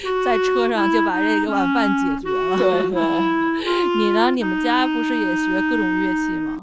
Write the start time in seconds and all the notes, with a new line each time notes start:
0.03 F#4
0.74 E4
1.10 D#4
1.46 C#4
2.22 F#4
2.92 E4
3.63 F4
4.39 D#4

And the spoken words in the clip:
在车上就把这个晚饭解决了。对对。你呢？你们家不是也学各种乐器吗？